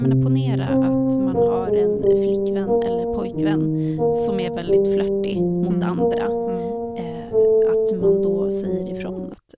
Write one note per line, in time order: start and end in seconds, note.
0.00 0.66 C3
0.66 1.33 C4
1.34 1.65 A#3
1.65 1.98 G#3
2.02 2.66 G3
2.66 3.33 A#3
3.33 3.98 D#3
3.98 4.64 A#3
4.67 5.34 G3
5.34 5.97 F3
5.97 7.31 A#3
7.31 7.98 A3
8.00 8.65 G3
8.65 9.31 F#3